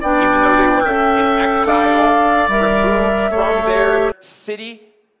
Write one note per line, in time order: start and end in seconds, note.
0.00 0.83 B3
0.00 0.84 D4
0.00 0.82 D5
0.00 1.66 G5
0.83 1.65 C#4
0.83 2.50 A4
0.83 1.66 E5
1.65 2.47 D4
1.65 3.30 D5
1.65 2.48 F5
2.48 3.30 G3
2.48 3.31 A#4
2.48 4.12 E5
3.30 4.12 A3
3.30 3.72 A4
3.30 4.12 C#5
3.73 4.12 G4